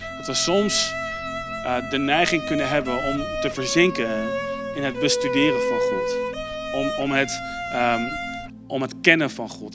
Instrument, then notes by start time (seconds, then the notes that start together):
violin
0.00 E5
2.11 D#5
2.85 E5
3.17 D#5
3.55 C#5
4.94 B4
6.33 D#5
7.06 F5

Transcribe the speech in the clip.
dat we soms uh, de neiging kunnen hebben om te verzinken in het bestuderen van God. Om, om, het, um, om het kennen van God.